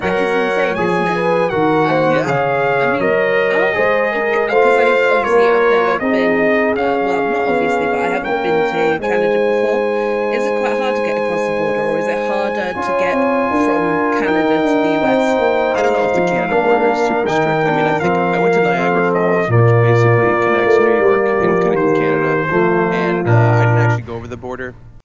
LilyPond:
<<
  \new Staff \with { instrumentName = "trumpet" } { \time 4/4 \tempo 4 = 80 fis''4 gis''4 fis''4 f''4 | dis''2 f''4 cis''4 | dis''4 f''2 g''4 | gis''1~ |
gis''2. g''4~ | g''4 f''2 g''4 | f''4. dis''8 d''2~ | d''4 c''2 ais'4 | }
  \new Staff \with { instrumentName = "horn" } { \time 4/4 cis''4. b'8 ais'8 c''8 cis''4~ | cis''4 c''8 ais'8 c''4 ais'4 | gis'2. ais'4 | c''1~ |
c''4 cis''4 ais'2 | c''2 ais'2~ | ais'4 a'4 f'2 | g'2 f'2 | }
  \new Staff \with { instrumentName = "trombone" } { \time 4/4 ais'4 gis'4 fis'4 gis'4 | ais'4 gis'4 f'2 | dis'4 cis'2. | dis'1~ |
dis'4 f'2 dis'4~ | dis'2 d'4 dis'8 d'8 | c'8 ais8 c'4 ais2~ | ais2 a4 d'4 | }
  \new Staff \with { instrumentName = "tuba" } { \time 4/4 fis4 f4 dis4 cis4 | fis4 gis4 a4 ais4 | c'4 cis'4 b4 ais4 | gis1~ |
gis4 cis'8 c'8 d'4 dis'8 d'8 | c'8 ais8 gis8 f8 ais4 dis4 | f2 ais,4 ais8 a8 | g8 f8 dis4 f4 ais,4 | }
>>